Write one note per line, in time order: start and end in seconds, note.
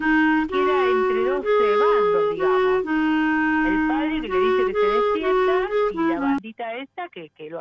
0.00 0.46 D#4
0.49 1.42 F#4
1.42 2.36 G#4
2.36 2.83 F#4
2.83 4.25 D#4
4.27 4.71 F#4
4.71 5.18 G#4
5.19 5.67 F#4
5.67 5.91 G#4
5.94 6.15 E4
6.15 6.38 C#4